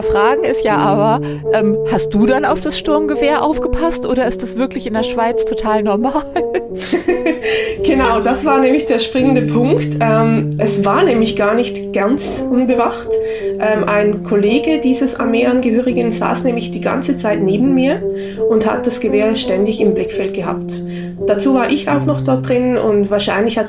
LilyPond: \new Staff \with { instrumentName = "tuba" } { \time 4/4 \tempo 4 = 85 a4 d4 a4 gis8 fis8 | gis8 ais8 b4 fis4 b8 a8 | gis8 cis'8 ais8 fis8 b8 a8 g4 | a4 d2 g4~ |
g4. c'8 ais8 a8 g8 f8~ | f8 ais4 c'4 f4.~ | f8 e8 f8 g8 a8 b8 c'8 b8 | a8 g8 f4 g4 c4 | }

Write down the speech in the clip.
Fragen ist ja aber, ähm, hast du dann auf das Sturmgewehr aufgepasst oder ist das wirklich in der Schweiz total normal? genau, das war nämlich der springende Punkt. Ähm, es war nämlich gar nicht ganz unbewacht. Ähm, ein Kollege dieses Armeeangehörigen saß nämlich die ganze Zeit neben mir und hat das Gewehr ständig im Blickfeld gehabt. Dazu war ich auch noch dort drin und wahrscheinlich hat